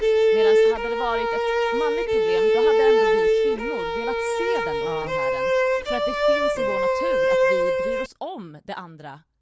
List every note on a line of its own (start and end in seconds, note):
0.00 0.75 A4
0.76 2.07 A#4
2.07 3.57 A4
3.58 5.07 A#4
5.07 5.82 C5
5.85 6.56 D5
6.56 8.06 C5